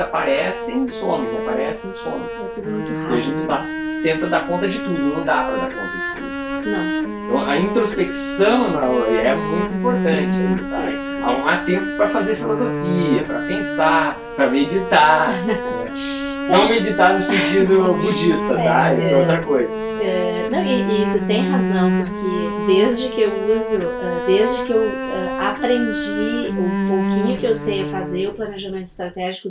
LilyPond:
\new Staff \with { instrumentName = "cello" } { \time 4/4 \tempo 4 = 68 ais4 a4 ais4 dis4 | dis'4 cis'4 c'8 f'8 cis'8 dis'8 | gis4 cis'4 a8 gis8 fis4 | cis'4 d'4 d4 d'4 |
ais4 b4 cis'4 d'4 | gis4 e4 a4~ a16 g8. | fis4 gis4 a4 b4 | c'4 d'4 g4 d4 | }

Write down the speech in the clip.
aparecem e somem, aparecem e somem. É tudo muito E a rápido. gente né? tá, tenta dar conta de tudo, não dá para dar conta de tudo. Não. Então a introspecção na Lori, é muito importante aí, tá? Arrumar tempo para fazer filosofia, para pensar, para meditar. né? Não meditar no sentido budista, tá? É, É, é. outra coisa. É, não, e, e tu tem razão, porque desde que eu uso, eh, desde que eu eh, aprendi o pouquinho que eu sei fazer o planejamento estratégico